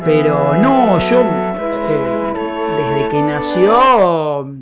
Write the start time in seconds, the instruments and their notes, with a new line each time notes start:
0.00 cello E3, saxophone B3, flute G#4, clarinet E5
0.76 cello F#3, flute A4
1.57 cello G#3, saxophone E4, flute B4
2.33 cello A3, flute A4, clarinet C#5
3.11 cello B3, saxophone D4, clarinet D5
3.50 flute G#4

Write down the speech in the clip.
Pero no, yo eh, desde que nació